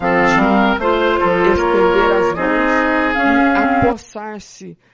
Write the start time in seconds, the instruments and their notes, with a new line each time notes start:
0.00 bassoon F3, clarinet C4, oboe A4, flute F5
0.36 bassoon G3, oboe A#4
0.78 bassoon A3, clarinet F4, flute C5, oboe C5
1.19 bassoon F3, oboe A4
1.55 bassoon A#3, oboe A#4, flute C#5
2.34 bassoon C4, clarinet D#4, oboe G#4, flute D#5
3.13 clarinet C#4, bassoon C#4, flute F5
3.54 clarinet C4